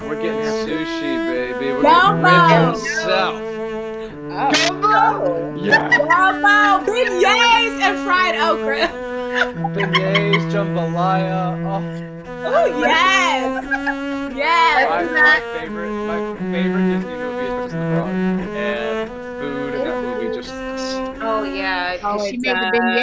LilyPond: \new Staff \with { instrumentName = "cello" } { \time 4/4 \tempo 4 = 88 a4 e'4 b4 e4 | a2 d2~ | d4 d'4 b4 cis'4 | a4 b4 e2~ |
e2 b4 c'4 | cis'4 ais4 b8 ais8 gis4 | fis4 b4 e8 fis8 gis8 a8 | b2 c'4 cis'4 | }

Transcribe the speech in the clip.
We're getting Gonna have to- sushi, baby. We're Gumbo. getting ribs from the south. Oh. Oh. Yeah. Gumbo, beignets, and fried okra. Beignets, jambalaya. Oh, Oh yes, yes. my, Is my favorite, my favorite Disney movie is Princess and the Frog, and the food in that movie just. looks- Oh yeah, Oh, she it made the does. beignet.